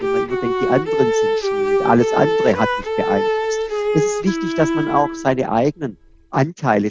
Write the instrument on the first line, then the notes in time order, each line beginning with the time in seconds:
violin
0.00 G4
0.29 F#4
0.85 A4
1.41 G4
1.98 A4
2.54 B4
2.84 A4
3.69 G#4
4.25 E4